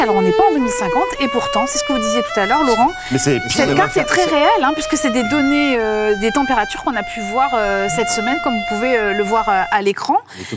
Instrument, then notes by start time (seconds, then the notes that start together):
violin
0.01 A4
0.57 B4
1.15 C#5
1.72 D5
2.28 E5
2.88 F#5
4.02 D5
4.63 D#5
5.18 F5
5.78 G5
6.92 F5